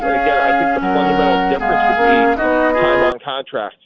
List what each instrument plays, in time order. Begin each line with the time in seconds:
0.00 bassoon C#4, clarinet C#4, oboe G#4, flute F5
0.79 bassoon F#3, oboe A#4, flute F#5
1.57 bassoon G#3, clarinet B3, oboe G#4, flute F5
1.96 bassoon A#3, clarinet C#4
2.36 bassoon B3, clarinet D#4, oboe F#4, flute D#5
2.73 clarinet F4, oboe G#4